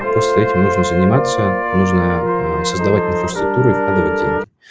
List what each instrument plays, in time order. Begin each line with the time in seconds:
0.00 tuba A3, trombone F4, trumpet C5, horn C5
1.11 tuba A#3, trumpet D5
1.68 horn A#4
2.23 tuba F3, trumpet C5
2.76 trombone D#4, horn A4
3.33 tuba G3, trombone D4, horn A#4, trumpet A#4
3.91 horn A4